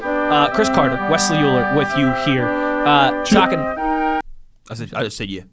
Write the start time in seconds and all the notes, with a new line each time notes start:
0.00 B3 D4 G4 D5
0.48 C4 E5
0.94 G3 B3 D5
1.88 C4 E5
2.36 B3 D4 D5
3.26 C4 D#5
3.75 D#4 A#4 G5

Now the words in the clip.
Uh, Chris Carter, Wesley Euler with you here. Uh, talking. I said I just said yeah.